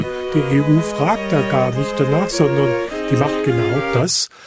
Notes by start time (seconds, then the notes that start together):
0.00 B3 F#4 B4 D#5
0.27 A#3
0.56 G#3 G#4
1.14 G3 A#4 C#5
1.73 G#3 G#4 C5
2.29 A#3 F4 A#4 C#5
2.88 C4 D#4 G#4 D#5
3.44 C#4 F4 F5
3.73 G4 A#4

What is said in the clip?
Mhm. Die EU fragt da gar nicht danach, sondern die macht genau das,